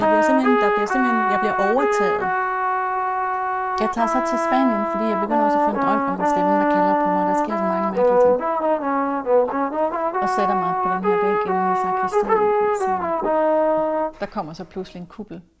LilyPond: \new Staff \with { instrumentName = "trombone" } { \time 4/4 \tempo 4 = 136 dis'4 gis'4 fis'2 | gis'4 fis'2.~ | fis'4 e'2. | d'4 cis'4 d'2~ |
d'4 e'4 b4 e'8 dis'8 | cis'4 b8 cis'8 dis'8 e'8 fis'4~ | fis'4 gis'4 fis'4. gis'16 a'16 | gis'4 fis'8 e'8 dis'2 | }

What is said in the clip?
Jeg bliver simpelthen, der bliver simpelthen, jeg bliver overtaget. Jeg tager så til Spanien, fordi jeg begynder også at få en drøm om en stemme, der kalder på mig. Der sker så mange mærkelige ting. Og sætter mig på den her bænk inde i sakristiet. Så der kommer så pludselig en kuppel.